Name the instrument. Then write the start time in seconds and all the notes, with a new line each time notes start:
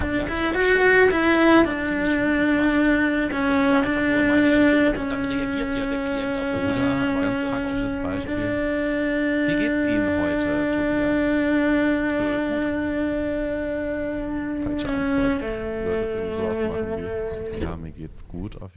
cello
0.00 D4
0.28 E4
0.54 F#4
1.11 E4
1.64 D4
3.32 C#4
3.84 D4
4.95 C#4
8.26 D4
14.86 C#4
15.41 A3